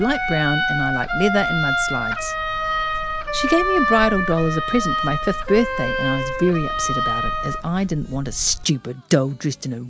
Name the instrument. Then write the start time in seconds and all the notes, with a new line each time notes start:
oboe
0.00 F#5
1.07 F5
2.15 D#5
3.26 D5
4.35 D#5
5.46 C5
6.53 D#5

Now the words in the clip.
light brown and I liked leather and mudslides. She gave me a bridal doll as a present for my fifth birthday, and I was very upset about it, as I didn't want a stupid doll dressed in a